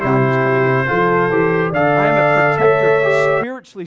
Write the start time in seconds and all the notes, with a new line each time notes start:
0.00 C3 E4 G4 C5
0.86 F3 F4 A4
1.30 E3 G4
1.70 D3 A4 D5 F5
2.57 A3 C#5 E5
3.02 G4